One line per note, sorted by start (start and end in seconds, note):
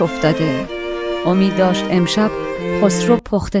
0.00 0.63 A3
0.00 0.66 C4
0.00 0.65 C5
0.00 0.33 F5
0.33 0.65 D#5
0.63 1.27 A#3
0.63 1.31 F4
0.63 2.57 A#4
0.63 1.32 D5
1.31 1.90 G3
1.31 1.93 D#4
1.31 1.95 D#5
1.90 2.54 D#3
1.90 2.57 G4
1.90 3.19 C5
2.58 3.19 F3
2.58 2.89 F4
2.58 3.19 A4
2.89 3.19 D#4